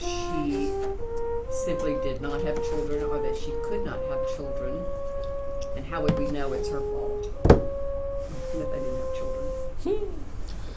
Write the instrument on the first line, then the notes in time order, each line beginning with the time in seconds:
horn
0.01 F4
0.48 G4
0.98 A#4
1.45 C5
2.19 A#4
2.91 A4
3.40 A#4
3.91 C5
4.37 C#5
5.88 C5
6.33 G#4
7.33 C#5
8.31 C5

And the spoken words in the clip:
she simply did not have children, or that she could not have children? And how would we know it's her fault that they didn't have children?